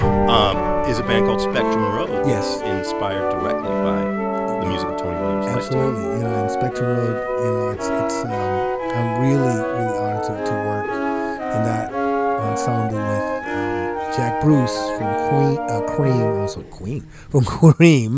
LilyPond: <<
  \new Staff \with { instrumentName = "flute" } { \time 4/4 \tempo 4 = 116 g'4 d''2 c''4 | b'4 a'4 d''4 e''4~ | e''4 d''8 e''2~ e''8 | fis''4 dis''2 e''4 |
fis''4 gis''4 fis''2 | gis''2 fis''4 f''4 | fis''4 gis''2 g''4 | gis''8 g''16 gis''16 g''4 f''8 dis''4. | }
  \new Staff \with { instrumentName = "saxophone" } { \time 4/4 d'4 a'4 b'4 a'4 | g'4 fis'8 e'8 fis'4 b'4 | a'2 b'4 a'8 g'8 | fis'2 b'4 ais'4 |
b'2~ b'8 cis''8 b'8 a'8 | gis'2 dis''4 cis''4~ | cis''4 c''4 ais'2 | c''4 ais'2. | }
  \new Staff \with { instrumentName = "horn" } { \time 4/4 ais4 d'4 g'4 e'8 b'16 e'16 | d'1 | cis'4 d'2 c'8 cis'8~ | cis'4 b4 fis'4 e'4 |
fis'4 e'2 dis'4~ | dis'4 e'4 dis'4 gis'4 | cis'4 dis'4 f'4 dis'4~ | dis'2 d'4 g'4 | }
  \new Staff \with { instrumentName = "double bass" } { \time 4/4 g4 fis4 g4 a4 | b8 c'8 d'4 b8 a8 g4~ | g4 fis4 g4 a4 | ais4 b2 cis'4 |
dis'4 e'4 b2 | c'4 cis'4 c'4 cis'4 | ais4 c'4 d'4 dis'4 | gis4 ais2 dis4 | }
>>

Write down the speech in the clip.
Um, is a band called Spectrum Road. Yes. that's inspired directly by the music of Tony Williams. lifetime. Absolutely, you know, and Spectrum Road, you know, it's it's. Um, I'm really really honored to to work in that ensemble with um, Jack Bruce from Queen uh, Cream. I was like Queen from Cream.